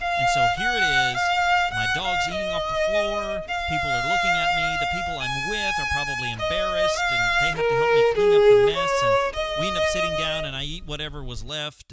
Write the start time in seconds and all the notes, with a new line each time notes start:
0.00 F5
0.57 F#5
1.14 F5
1.71 F#5
2.04 F5
2.31 D#5
3.47 F5
5.20 G#5
6.39 D#5
6.96 F5
7.56 A#4
8.15 G#4
8.74 C#5
9.33 D#5